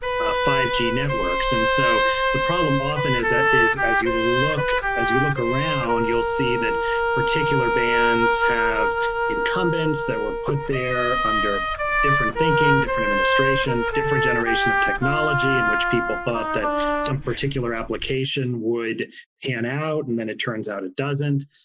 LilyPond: \new Staff \with { instrumentName = "oboe" } { \time 4/4 \tempo 4 = 112 b'2 c''2~ | c''4. b'8 a'4 g'8 c''8~ | c''8 b'8 g'4 c''4 ais'4~ | ais'1~ |
ais'1 | dis''2 d''4 ais'4 | c''4. ais'8 a'4 g'4 | f'2~ f'8 dis'8 d'4 | }